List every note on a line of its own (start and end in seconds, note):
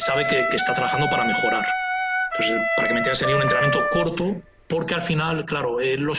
0.00 0.57 E5
0.57 2.30 F#5
2.30 3.18 E5
3.22 4.09 D5